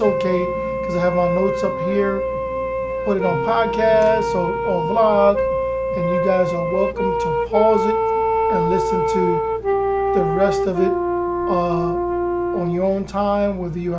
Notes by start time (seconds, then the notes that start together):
0.00 C5
3.18 A#4
5.33 C5
6.94 A#4
7.50 A4
9.60 G4
10.69 F4